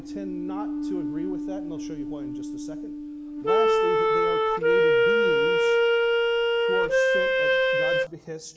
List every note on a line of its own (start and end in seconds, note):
0.00 3.44 D4
3.44 4.59 A4
4.60 6.89 A#4
6.89 8.05 C5